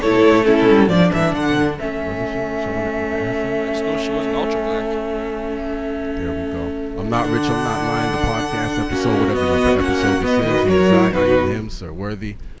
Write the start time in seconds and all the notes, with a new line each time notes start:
0.00 A3 E4 A4 C#5
0.43 C#4 E4 A4
0.69 G3
0.87 F3 D4 A4 D5
1.12 E3 E5
1.33 D3 F#5
1.79 A3 C#4 E5
7.11 D3 D4 F#5
8.90 A#3 C#4 F#4
9.32 B3 D#5
9.76 A#3 C#4 F#5
10.22 B3 D#5
10.43 D#3 F#4 B4
10.68 F#3 A#4 C#5
10.90 E4
11.12 B2 D#4 F#4 B4